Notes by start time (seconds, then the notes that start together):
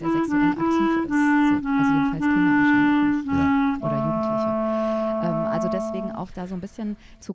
0.00 E4
0.27 D4
0.56 E4
1.06 D4
1.60 C#4
2.18 D4
3.23 C#4
3.79 A3